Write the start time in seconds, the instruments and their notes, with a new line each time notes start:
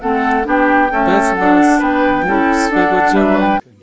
0.00 bassoon A3, clarinet C4, oboe A4, flute F#5
0.44 bassoon B3, clarinet D4, oboe G4, flute G5
0.90 clarinet A3, bassoon C#4, oboe A4
1.34 clarinet D4, bassoon D4, flute F#5
1.79 bassoon B3, oboe B4, flute G5
2.26 bassoon C#4, clarinet E4, oboe A4
2.70 bassoon D4, clarinet D4, flute F#5
3.12 bassoon G3, oboe B4, flute E5
3.39 flute G5